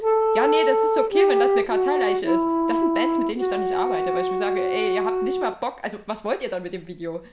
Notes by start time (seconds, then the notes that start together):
0.00 A4
1.09 G4
1.66 F#4
2.21 E4
3.34 F#4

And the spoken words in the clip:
Ja, nee, das ist okay, wenn das eine Karteileiche ist. Das sind Bands, mit denen ich dann nicht arbeite, weil ich mir sage, ey, ihr habt nicht mal Bock, also was wollt ihr dann mit dem Video?